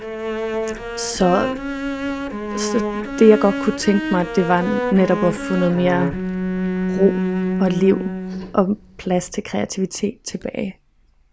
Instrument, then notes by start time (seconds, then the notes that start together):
cello
0.00 A3
0.76 A#3
1.18 C4
1.56 C#4
2.31 G#3
3.04 C#4
3.81 D#4
4.20 A#3
4.57 B3
4.97 G#3
5.36 C#4
5.73 C#3
6.12 F#3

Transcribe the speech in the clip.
så, så det jeg godt kunne tænke mig, det var netop at få noget mere ro og liv og plads til kreativitet tilbage.